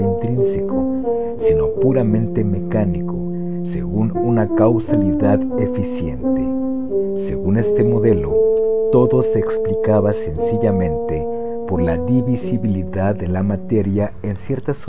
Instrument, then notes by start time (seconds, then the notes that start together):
tuba
0.00 A#3
0.35 G3
0.69 C4
1.03 A#3
1.39 A3
1.75 G3
2.07 F3
4.14 F4
4.48 E4
4.87 D4
5.18 C4
5.49 B3
6.22 C4
6.89 G3
7.58 G#3
8.28 A3
10.37 A#3
11.74 B3
12.41 F#3